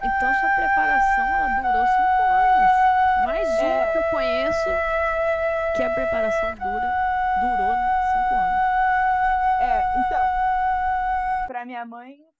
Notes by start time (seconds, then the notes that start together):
0.00 G5
1.61 F#5
3.26 E5
6.58 F#5